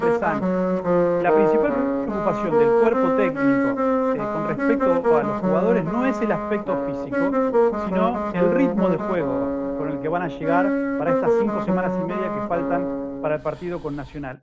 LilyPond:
\new Staff \with { instrumentName = "bassoon" } { \time 4/4 \tempo 4 = 144 ais8 gis8 fis4 f4 dis4 | cis4 gis4 ais4 c'4 | cis'4 c'4 gis4 cis'8 c'8 | ais8 gis8 fis4 gis2 |
cis4 cis'8 c'8 ais8 gis8 fis8 gis8 | f4 fis8 gis8 cis2~ | cis4 cis'4. c'8 ais8 gis8 | fis4 gis4 cis2 | }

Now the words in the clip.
Bresán. La principal preocupación del cuerpo técnico eh, con respecto a los jugadores no es el aspecto físico, sino el ritmo de juego con el que van a llegar para estas cinco semanas y media que faltan para el partido con Nacional.